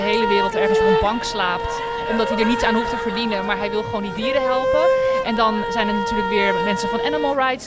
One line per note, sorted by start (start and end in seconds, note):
0.00 0.52 A#4
0.52 1.05 A4
1.06 4.21 A#4
4.21 5.25 C5
5.25 7.35 A#4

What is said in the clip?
hele wereld ergens op een bank slaapt, omdat hij er niets aan hoeft te verdienen, maar hij wil gewoon die dieren helpen. En dan zijn er natuurlijk weer mensen van Animal Rights